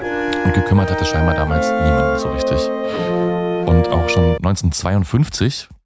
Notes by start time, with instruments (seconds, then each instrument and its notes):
0.00 double bass D4, horn F4 A#4, clarinet G#5
0.74 double bass D#4, horn D#4, clarinet G5
1.46 double bass A3, horn C4 C5, clarinet F5
2.20 clarinet D#5
2.94 double bass F3, horn F4 A4
3.66 double bass A#3, horn A#4, clarinet D5